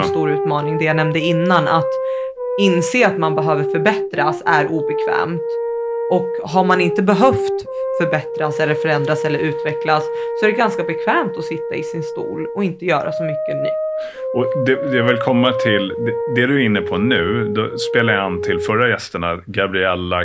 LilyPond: \new Staff \with { instrumentName = "horn" } { \time 4/4 \tempo 4 = 102 g'4 a'8 b'8 c''2 | b'4 g'2 f'8 g'8 | a'4 ais'2 gis'4 | g'4 c''4 ais'2~ |
ais'1~ | ais'2 dis''2 | c''4 cis''4 c''4 ais'4 | gis'2 ais'4 gis'4 | }